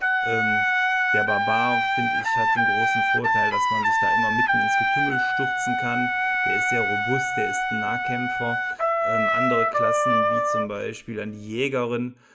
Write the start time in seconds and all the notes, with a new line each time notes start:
0.00 F#5
1.27 G5
2.24 A5
2.56 G5
3.23 A5
3.51 B5
3.84 A5
4.47 G5
5.11 F#5
8.79 E5
9.73 D5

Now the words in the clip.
Ähm, der Barbar, finde ich, hat den großen Vorteil, dass man sich da immer mitten ins Getümmel stürzen kann. Der ist sehr robust, der ist ein Nahkämpfer. Ähm, andere Klassen, wie zum Beispiel dann die Jägerin,